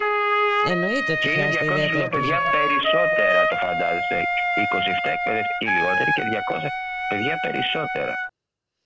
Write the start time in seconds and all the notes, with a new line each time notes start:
0.00 G#4
0.69 D#5
2.11 C#5
2.84 D#5
3.51 F5
5.65 G#5
6.18 F#5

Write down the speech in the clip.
Εννοείται ότι Και είναι χρειάζεται 200 ιδιαίτερη παιδιά προσοχή. περισσότερα, το φαντάζεσαι. 27 εκπαιδευτικοί λιγότεροι και 200 παιδιά περισσότερα.